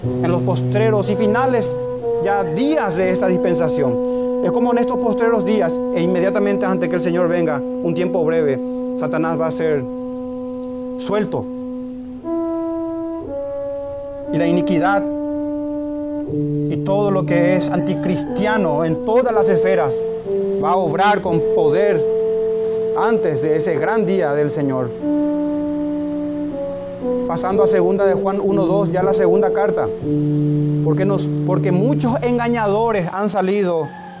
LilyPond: \new Staff \with { instrumentName = "tuba" } { \time 4/4 \tempo 4 = 60 b,4 b4 ais4 b4~ | b1~ | b1~ | b16 e'4 cis'4 d'4.~ d'16~ |
d'16 d4 d'4 b4 a8.~ | a16 g4 a2~ a8.~ | a4 d'4. cis'8 b8 a8 | g8 e8 a4 d2 | }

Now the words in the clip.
en los postreros y finales ya días de esta dispensación. Es como en estos postreros días e inmediatamente antes que el Señor venga, un tiempo breve, Satanás va a ser suelto y la iniquidad y todo lo que es anticristiano en todas las esferas va a obrar con poder antes de ese gran día del Señor. Pasando a segunda de Juan 1:2, ya la segunda carta. Porque nos porque muchos engañadores han salido